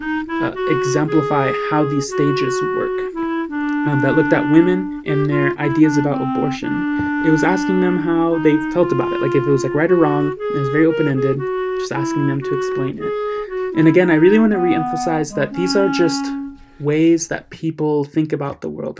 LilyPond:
\new Staff \with { instrumentName = "clarinet" } { \time 4/4 \tempo 4 = 116 dis'8 e'8 fis'4 gis'2 | fis'2 e'8. d'4~ d'16~ | d'4.~ d'16 g'8 f'8 e'8 d'8 c'16~ | c'8. d'2.~ d'16 |
dis'4 f'2 fis'4 | gis'4 ais'8 gis'8 fis'4 e'4 | fis'4 gis'4 fis'8 e'8 dis'4 | b4. gis8 cis'2 | }